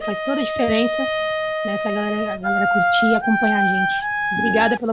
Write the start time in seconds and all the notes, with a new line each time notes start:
0.00 D#5
2.42 F5
3.20 G5
4.00 G#5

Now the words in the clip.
faz toda a diferença nessa galera, a galera curtir e acompanhar a gente. Obrigada pela